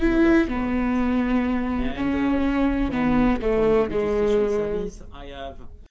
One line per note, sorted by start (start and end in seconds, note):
0.00 0.48 E4
0.48 1.93 B3
1.96 2.91 C#4
2.91 3.40 B3
3.41 3.90 A3
3.90 4.87 G#3